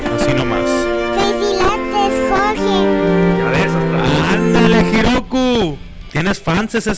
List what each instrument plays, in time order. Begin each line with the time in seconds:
0.00 cello A#3, viola D4, violin F4 D5
0.46 viola C4
0.85 viola A#3
1.69 cello A3, viola C4, violin C5
2.55 cello G3, viola D4, violin G4 A#4
2.99 cello F3
3.39 cello E3, viola C4
4.24 cello F3, violin F4 A4